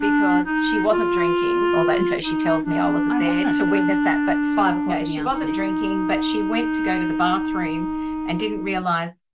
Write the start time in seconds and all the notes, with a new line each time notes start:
0.00 D4
0.44 D#4
0.89 F4
2.20 D#4
2.63 D4
5.31 D#4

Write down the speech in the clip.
because she wasn't drinking. Although, so she tells me I wasn't I there wasn't. to It witness that. But five o'clock. no, in the she wasn't drinking, but she went to go to the bathroom and didn't realize